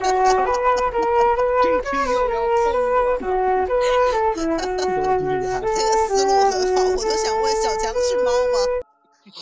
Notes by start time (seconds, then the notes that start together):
0.00 F#4
0.45 B4
0.92 A#4
1.35 B4
1.84 C#5
2.05 B4
2.28 A#4
2.72 B4
3.20 F#4
3.68 B4
4.12 A4
4.35 E4
4.58 F#4
5.62 A4
6.09 G4
6.50 F#4
7.01 A4
7.93 B4